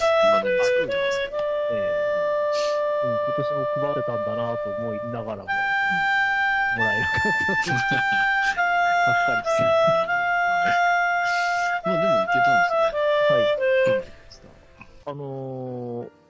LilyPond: \new Staff \with { instrumentName = "clarinet" } { \time 4/4 \tempo 4 = 137 e''4 b'4 cis''4 d''4~ | d''1~ | d''1~ | d''8 g''2. a''8~ |
a''4. g''2 f''8~ | f''4. e''4. f''4~ | f''2. e''4 | f''4 e''8 d''4. c''4 | }